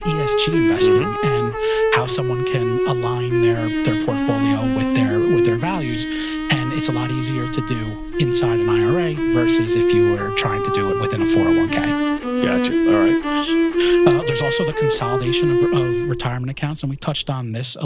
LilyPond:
\new Staff \with { instrumentName = "viola" } { \time 4/4 \tempo 4 = 118 gis'4 e'8 fis'8 gis'4 a'4 | fis'2~ fis'8 f'8 dis'4 | cis'4 c'4 f'4 dis'4~ | dis'1 |
f'2 e'4 f'4 | g'2 e'4 d'4 | b4 e'4 d'8 e'8 f'4 | ais'4 a'8 g'8 f'2 | }